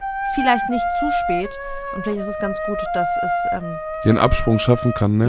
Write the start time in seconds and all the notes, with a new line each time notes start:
0.00 G5
0.69 F5
1.42 C#5
2.16 D#5
2.85 F5
3.58 D#5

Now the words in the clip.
vielleicht nicht zu spät. Und vielleicht ist es ganz gut, dass es, ähm, den Absprung schaffen kann, ne?